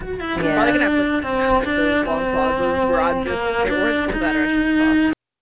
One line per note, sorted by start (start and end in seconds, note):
0.00 0.19 F#4
0.19 0.40 E4
0.41 1.23 D4
1.23 1.64 C4
1.64 2.05 D4
2.05 3.26 C4
3.26 3.67 A#3
3.68 4.09 D4
4.12 5.13 D#4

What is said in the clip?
Yeah. I'm probably gonna have to like like those long pauses where I'm just or either that or I should just talk.